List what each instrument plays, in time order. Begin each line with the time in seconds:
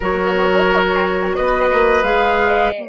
0.00 bassoon F#3, clarinet F#4, oboe A#4, flute C#5
1.35 bassoon B3, oboe B4, flute D#5
1.72 bassoon A#3
2.03 bassoon G#3, clarinet G#4, flute F5